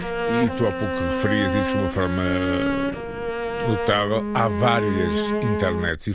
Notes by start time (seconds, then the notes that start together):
0.00 A#3
0.47 C4
1.95 C#4
2.93 A#3
3.91 G#3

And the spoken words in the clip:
e tu há pouco referias isso de uma forma eh, notável, há várias internets e